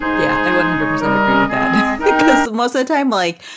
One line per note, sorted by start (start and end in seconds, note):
0.00 0.51 G#2
0.00 1.24 D#4
0.00 0.99 G#4
0.00 0.75 C5
0.52 1.01 G#3
0.78 1.02 C#5
1.00 1.49 G3
1.00 1.48 A#4
1.00 2.01 D#5
1.24 1.49 C#4
1.48 1.98 G#3
1.48 1.98 C4
1.48 1.97 G#4
1.98 2.45 D#4
1.98 2.23 D#4
1.98 2.45 A#4
1.98 2.45 G5
2.24 2.45 D4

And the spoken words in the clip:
Yeah, I 100% agree with that. Because most of the time, like,